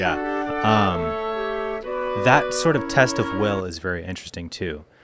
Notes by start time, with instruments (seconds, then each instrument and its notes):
0.00 bassoon D4, clarinet F#4, oboe A4, flute F#5
0.23 clarinet G4
0.45 clarinet A4, oboe D5
0.91 bassoon A3, oboe C#5, flute E5
1.34 clarinet G4
1.82 bassoon B3, clarinet F#4, oboe B4, flute D5
2.70 bassoon C#4, clarinet E4, oboe A#4, flute C#5